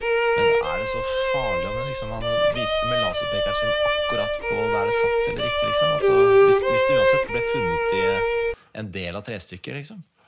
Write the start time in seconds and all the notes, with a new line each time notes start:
0.00 A#4
0.62 C5
2.21 D5
2.54 D#5
3.13 D5
4.41 A#4
5.37 D5
6.01 G4
6.61 C5
7.27 A#4